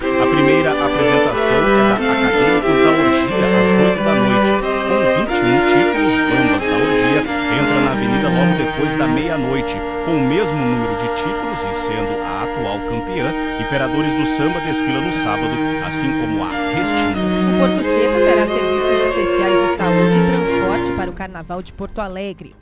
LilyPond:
<<
  \new Staff \with { instrumentName = "violin" } { \time 4/4 \tempo 4 = 91 c''4 d''4 e''4 f''4 | e''4 d''2 dis''4 | f''4 g''4 gis''4 f''4 | g''2 f''2~ |
f''1 | g''1~ | g''4 f''4 dis''4 c''4 | dis''4 cis''4 c''8 ais'4. | }
  \new Staff \with { instrumentName = "violin" } { \time 4/4 g'4. a'8 b'4 a'4 | g'8 c''4. b'4 c''4 | ais'2 gis'4 ais'4~ | ais'1~ |
ais'1~ | ais'1~ | ais'2. gis'4 | c''4. ais'8 a'4 f'4 | }
  \new Staff \with { instrumentName = "viola" } { \time 4/4 e'4 d'4 g'4 c'8 d'8 | e'4 a'4 g'2 | f'4 dis'8 d'8 dis'4 d'4 | dis'2 d'2~ |
d'1 | dis'1~ | dis'4 d'4 dis'4. f'8 | fis'4 f'4 dis'8 cis'4. | }
  \new Staff \with { instrumentName = "cello" } { \time 4/4 c'4 b4 a8 g8 a8 b8 | c'4 fis4 g4 c'4 | d'4 dis'4 c'4 ais8 gis8 | g8 f8 dis4 ais2~ |
ais1 | dis'2. dis4~ | dis4 ais8 gis8 fis4 gis4~ | gis8 a8 ais4 f4 ais,4 | }
>>